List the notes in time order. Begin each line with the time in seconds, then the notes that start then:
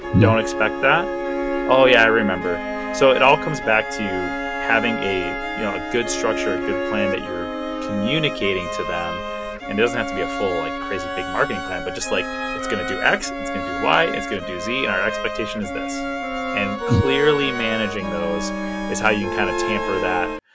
0.00 C#3 F4 G#4 C#5
1.20 C#4
2.39 G#3 C4 D#5
3.60 C#3 C#4 F5
5.41 D#4
6.00 C#4 F4 D#5
6.60 C#5
7.17 C4 D#4 D#5
8.39 G#3 G#4 C5
9.59 C#4 C#5 F5
10.80 F#5
11.99 C4 D#5 G#5
12.61 F#5
13.20 C#4 C#5 F5
14.38 G#3 C5 D#5
15.61 C#4 C#5 F5
16.20 C4
16.77 A#3 A#4 F#5
17.41 G#3
17.98 G3 D#4 G#5
19.19 A3 F4 C5
19.79 D#4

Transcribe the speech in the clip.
Yeah. don't expect that?" Oh yeah, I remember. So it all comes back to having a you know a good structure, a good plan that you're communicating to them. And it doesn't have to be a full like crazy big marketing plan, but just like it's going to do X, it's going to do Y, it's going to do Z, and our expectation is this. And Mhm. clearly managing those is how you can kind of tamper that